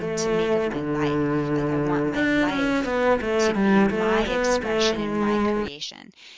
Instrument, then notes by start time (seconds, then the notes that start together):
cello
0.00 A3
0.73 D3
2.14 D4
2.49 C#4
2.84 B3
3.21 A3
3.54 G3
3.90 A3
4.26 B3
4.62 A3
4.95 G#3